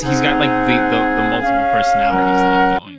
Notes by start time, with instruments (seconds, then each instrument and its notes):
0.00 bassoon C4, clarinet D#4, oboe G#4, flute F#5
1.41 clarinet C#4, bassoon C#4, flute F5
2.09 bassoon F#3, oboe A#4, flute F#5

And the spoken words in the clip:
he's got like the the, the multiple personalities thing going